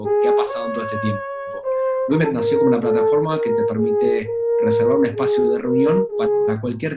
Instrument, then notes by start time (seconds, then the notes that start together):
horn
0.03 G#4
0.47 C#5
1.63 C5
2.11 A#4
2.23 A4
2.35 A#4
2.81 A4
3.29 A#4
3.75 G#4
4.24 A#4
5.13 G#4
5.63 A#4
6.09 G#4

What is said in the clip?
¿Qué ha pasado en todo este tiempo? Wimet nació como una plataforma que te permite reservar un espacio de reunión para cualquier